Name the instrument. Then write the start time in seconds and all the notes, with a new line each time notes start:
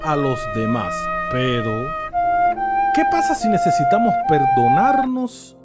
flute
0.00 D#5
2.11 F5
2.54 G5
3.39 F5
4.21 G5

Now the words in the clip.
a los demás. Pero, ¿qué pasa si necesitamos perdonarnos